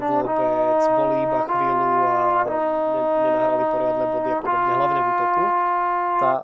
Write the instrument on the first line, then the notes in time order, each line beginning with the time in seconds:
trombone
0.00 D4
0.25 D#4
1.48 F4
2.46 D#4
4.45 F4